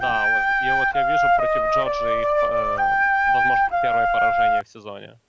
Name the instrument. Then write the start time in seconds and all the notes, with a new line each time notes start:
flute
0.00 G5
0.93 F5
1.38 D#5
1.85 D5
2.77 G5
3.70 F5